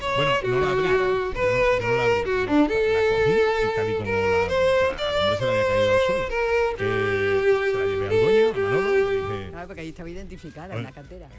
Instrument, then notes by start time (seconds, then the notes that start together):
violin
0.00 C#5
0.42 F#4
1.35 B4
1.79 A#4
2.25 F#4
2.47 D4
2.68 A4
4.04 A#4
4.48 C5
4.98 D5
5.39 C5
6.29 A#4
6.78 G4
8.09 A4
8.54 G4